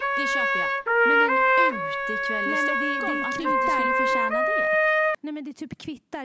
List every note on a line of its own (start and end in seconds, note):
0.00 0.83 C#5
0.86 1.27 A#4
1.27 1.70 C5
1.71 3.42 C#5
3.44 4.29 C5
4.29 5.15 D#5